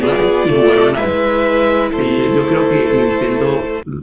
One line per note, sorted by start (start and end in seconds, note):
0.00 0.48 B3
0.00 0.97 F4
0.00 0.48 G#4
0.00 0.94 D5
0.48 0.95 A3
0.48 0.96 A4
0.94 1.91 G#3
0.94 3.83 E4
0.94 1.91 B4
0.94 1.89 E5
1.91 3.83 A3
1.91 3.82 A4
1.91 3.82 C5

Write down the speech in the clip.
lugar y jugar online. Sí, Entonces yo creo que Nintendo